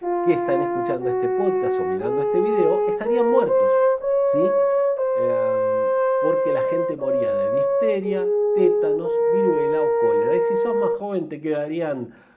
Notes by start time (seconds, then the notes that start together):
0.01 F4
1.00 F#4
2.00 G#4
3.04 A#4
3.47 C5
4.00 C#5
4.97 C5
6.98 C#5
8.00 G#4
9.00 A#4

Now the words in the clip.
que están escuchando este podcast o mirando este video estarían muertos, ¿sí? Em, porque la gente moría de difteria, tétanos, viruela o cólera. Y si sos más joven te quedarían